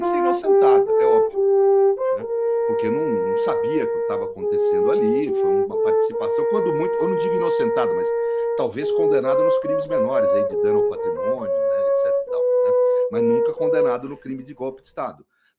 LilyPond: \new Staff \with { instrumentName = "horn" } { \time 4/4 \tempo 4 = 137 f'4 g'4 a'4 g'4~ | g'8 c''8 ais'2.~ | ais'2 gis'2 | g'4 a'4 ais'2~ |
ais'1 | gis'4 c''4 cis''8 c''8 cis''4 | gis'4 ais'8 c''8 cis''2 | b'2 ais'4 b'4 | }